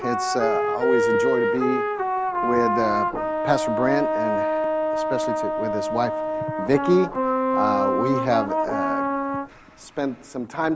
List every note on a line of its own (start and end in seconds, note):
0.00 0.39 F#4
0.39 0.79 G#4
0.79 1.58 A#4
1.59 1.98 G#4
1.98 2.34 F#4
2.34 3.13 F4
3.15 6.70 D#4
6.71 7.11 C#4
7.14 8.29 C4
8.29 8.48 C#4
8.48 8.68 D#4
8.69 9.48 C#4